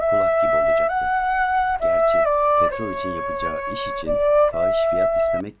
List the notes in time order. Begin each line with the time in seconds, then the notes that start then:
0.00 E5
0.88 F#5
1.80 E5
2.24 D5
2.70 C#5
4.06 D5
4.51 E5